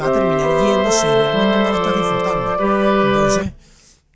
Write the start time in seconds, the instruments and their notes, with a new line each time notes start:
0.00 bassoon C4, clarinet G4, oboe C5, flute E5
0.41 bassoon B3
0.83 bassoon A3, clarinet A4
1.32 bassoon G3
1.72 bassoon F3, flute D5
2.58 bassoon G3, clarinet G4, oboe B4